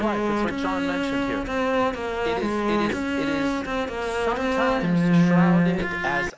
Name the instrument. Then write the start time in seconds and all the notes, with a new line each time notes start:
cello
0.00 G#3
0.49 C#4
1.46 C4
1.94 A#3
2.41 G#3
2.92 C#4
3.65 C4
3.88 A#3
4.36 C4
4.81 F3
5.81 F4